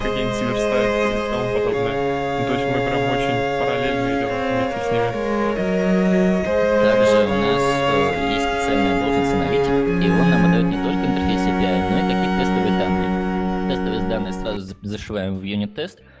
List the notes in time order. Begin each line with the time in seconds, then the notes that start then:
0.00 G#3 G#4 C5 D#5
1.72 C#3 C#5 F5
3.85 C#4
4.29 C4
4.70 A#3 A#4
5.13 G#3
5.55 F#3 D#5
6.45 G#3 G#4 C5
7.26 C#3 C#5 F5
8.14 C#4 G#4
8.99 C#3
9.86 F3 G#5
10.71 F#3 A#4 F#5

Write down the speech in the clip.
какие-нибудь верстать и тому подобное. Ну, то есть мы прям очень параллельно идем вместе с ними. Также у нас э, есть специальная должность аналитик, и он нам отдает не только интерфейс API, но и какие-то тестовые данные. Тестовые данные сразу зашиваем в юнит-тест,